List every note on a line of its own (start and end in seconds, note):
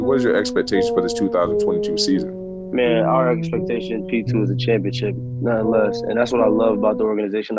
0.00 0.71 B3
0.72 1.43 A#3
1.44 2.13 G#3
2.13 2.83 F#3
2.83 3.54 E3
3.55 4.25 F#3
4.25 5.63 B2
5.63 6.33 A#3
6.37 7.07 B3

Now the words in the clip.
what is your expectations for this 2022 season? Man, our expectation P2 is a championship, nothing less. And that's what I love about the organization